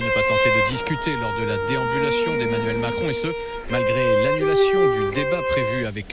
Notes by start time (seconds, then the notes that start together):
0.00 C5
0.72 A#4
3.69 C5
4.39 G4
5.14 C5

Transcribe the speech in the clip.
ne pas tenter de discuter lors de la déambulation d'Emmanuel Macron et ce, malgré l'annulation du débat prévu avec